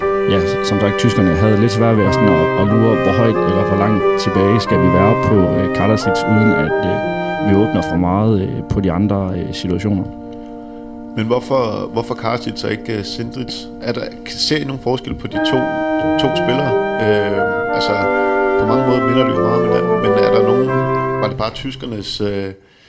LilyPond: <<
  \new Staff \with { instrumentName = "trumpet" } { \time 4/4 \tempo 4 = 90 d''2. c''4 | dis''4 d''2 c''4 | dis''4 f''4 g''2 | f''1~ |
f''1~ | f''2. g''4~ | g''2 f''2 | e''4 d''2 c''4 | }
  \new Staff \with { instrumentName = "viola" } { \time 4/4 b'2. g'4 | c''2 b'4 g'4~ | g'4 ais'2.~ | ais'1~ |
ais'1~ | ais'1~ | ais'2~ ais'8. gis'16 g'4~ | g'4 a'4 g'2 | }
  \new Staff \with { instrumentName = "trombone" } { \time 4/4 g'2. dis'4 | g'4 gis'4 g'8 f'8 dis'4~ | dis'4 d'4 dis'2 | d'1~ |
d'1~ | d'2. dis'4~ | dis'2~ dis'8 d'4.~ | d'8 c'4 b16 a16 b4 e'4 | }
  \new Staff \with { instrumentName = "tuba" } { \time 4/4 g2. c4 | c'4 f4 g4 c4 | c'4 ais8 gis8 g8 f8 dis4 | ais1~ |
ais1~ | ais2. dis'4 | dis8 f8 g8 gis8 ais4 b4 | c'4 f4 g4 c4 | }
>>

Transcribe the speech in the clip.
ja, som sagt, tyskerne havde lidt svært ved at, sådan at, at lure, hvor højt eller hvor langt tilbage skal vi være på øh, Karasits, uden at øh, vi åbner for meget øh, på de andre øh, situationer. Men hvorfor, hvorfor Karasic og ikke uh, Sindrits? Er der, ser I nogen forskel på de to, to spillere? Øh, altså, på mange måder minder det jo meget om hinanden, men er der nogen, var det bare tyskernes, øh,